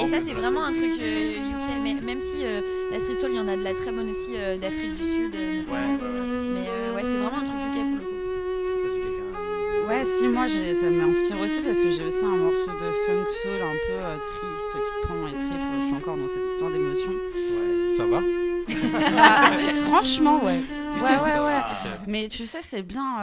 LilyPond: \new Staff \with { instrumentName = "viola" } { \time 4/4 \tempo 4 = 90 e'8 fis'8 e'8 dis'8 cis'4 fis'4~ | fis'2. dis'8 e'8 | dis'8 cis'8 b4 ais8 b8 cis'4 | fis'2 gis'4 fis'8 dis'8 |
f'4 dis'8 f'8 fis'4 gis'4 | ais'4 gis'2 cis'4 | fis'2 f'2 | dis'4 d'4 c'4 d'4 | }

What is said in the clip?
Et ça, c'est vraiment un truc triste, euh, UK. Mais même si euh, la street soul, il y en a de la très bonne aussi euh, d'Afrique du Sud, notamment. Ouais, ouais, ouais. Mais euh, ouais, c'est vraiment un truc UK pour le coup. Je sais pas si quelqu'un a une idée. Ouais, si, moi, ça m'inspire aussi parce que j'ai aussi un morceau de funk soul un peu euh, triste qui te prend dans les tripes. Je suis encore dans cette histoire d'émotion. Ouais. Ça va? Bah, franchement, ouais. Ouais, ouais, ouais. Ok. Mais tu sais, c'est bien.